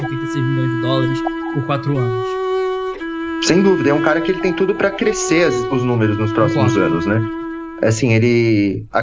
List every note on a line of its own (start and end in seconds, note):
0.00 1.94 E4
1.94 2.94 F#4
2.99 4.99 E4
5.01 6.00 F#4
6.00 8.00 E4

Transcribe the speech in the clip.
56 milhões de dólares por quatro anos. Sem dúvida, é um cara que ele tem tudo para crescer as, os números nos próximos anos, né? Assim, ele. A